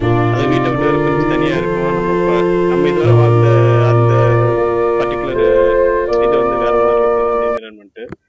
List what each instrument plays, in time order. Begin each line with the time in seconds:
0.00 tuba A#2, viola D4, horn F4, flute D5
0.38 tuba C3, viola D#4
0.75 tuba D3, viola F4, horn A#4
1.15 tuba D#3
1.50 tuba F3, horn A4, flute C5
3.02 tuba A#2, horn A#4, flute D5
4.56 tuba A#3
5.30 tuba A3, horn C5, flute C5
6.06 tuba A#3, horn A#4, flute D5